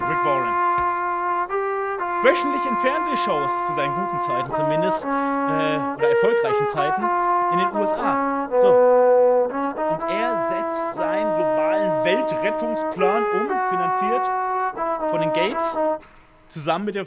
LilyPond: \new Staff \with { instrumentName = "trombone" } { \time 4/4 \tempo 4 = 120 f'2. g'4 | f'1~ | f'4 dis'4 cis'2 | ais'4 gis'8 fis'8 f'4. dis'8 |
cis'4 b2 cis'8 dis'8 | e'2 dis'2~ | dis'2 gis'4 fis'4~ | fis'4. e'8 dis'4 e'8 dis'8 | }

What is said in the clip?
Rick Warren. Wöchentlich in Fernsehshows, zu seinen guten Zeiten zumindest, äh, oder erfolgreichen Zeiten, in den USA. So. Und er setzt seinen globalen Weltrettungsplan um, finanziert von den Gates, zusammen mit den